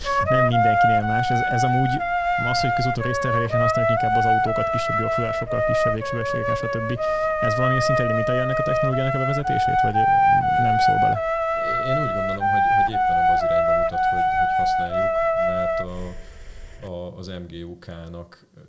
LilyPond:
\new Staff \with { instrumentName = "flute" } { \time 4/4 \tempo 4 = 121 cis''8 dis''8 f''4 fis''2 | f''2 cis''4 dis''8 e''8 | fis''4 e''2 dis''4 | cis''2 dis''2~ |
dis''2 e''4 fis''4 | g''4 fis''4. e''4.~ | e''4 g''4 fis''4 e''4 | fis''2 e''2 | }